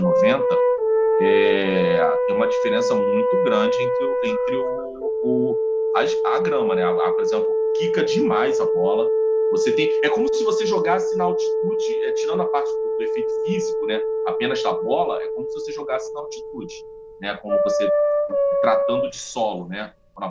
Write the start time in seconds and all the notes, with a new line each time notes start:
0.00 C5
0.37 B4
0.78 A4
1.62 B4
5.00 A4
17.48 D5
18.30 C#5